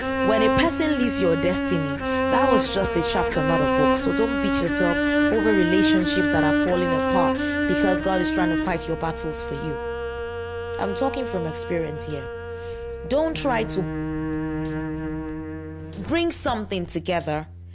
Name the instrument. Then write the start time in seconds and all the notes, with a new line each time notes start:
cello
0.00 C4
0.65 C#4
1.99 C4
2.65 A#3
3.34 C4
3.99 C#4
4.67 D4
5.34 D#4
6.01 D4
6.71 C4
7.36 D4
7.99 D#4
8.69 A#3
13.34 D#3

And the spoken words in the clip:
When a person leaves your destiny, that was just a chapter, not a book. So don't beat yourself over relationships that are falling apart because God is trying to fight your battles for you. I'm talking from experience here. Don't try to bring something together